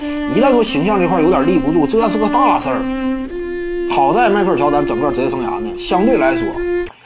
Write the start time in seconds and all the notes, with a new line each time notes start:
0.00 D4
0.67 C4
1.99 D4
2.61 C4
3.30 F4
5.88 E4
6.55 F4